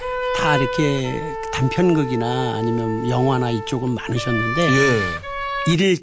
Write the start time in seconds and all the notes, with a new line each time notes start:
0.00 B4
1.02 A4
4.15 D5
5.22 C#5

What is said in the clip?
다 이렇게 단편극이나 아니면 영화나 이쪽은 많으셨는데 예. 일일